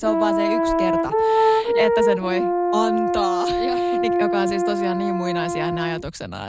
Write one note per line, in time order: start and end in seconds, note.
0.02 1.09 E4
1.09 1.64 A4
1.65 2.20 A#4
2.21 6.06 F4